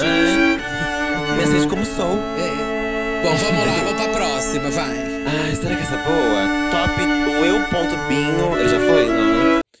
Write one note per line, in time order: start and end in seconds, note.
0.00 0.58 C#4
0.00 0.58 E4
0.00 9.34 A4
0.00 0.57 G5
0.58 1.71 D4
0.58 1.14 D4
0.58 1.72 F#5
1.14 1.70 D3
1.73 5.68 A3
1.73 5.68 C#4
1.73 5.66 E5
5.66 7.94 D4
5.66 8.51 D4
5.66 8.49 F#5
7.95 8.52 D3
8.51 9.06 D4
8.51 9.07 F#4
8.51 8.79 E5
8.81 9.07 D5
9.06 9.61 C#4
9.06 9.61 E4
9.06 9.61 E5
9.35 9.61 B4